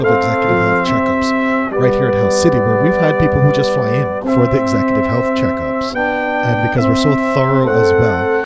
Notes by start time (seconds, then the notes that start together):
0.00 A3 C4 A4 F5
0.47 F3
0.86 C4 G4 E5
1.70 G3 B3 D5
4.22 C4 E5
5.92 B3 D4 G5
6.77 C4 E5
7.62 A3 A4 F#5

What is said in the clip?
of executive health checkups right here at Health City, where we've had people who just fly in for the executive health checkups. And because we're so thorough as well,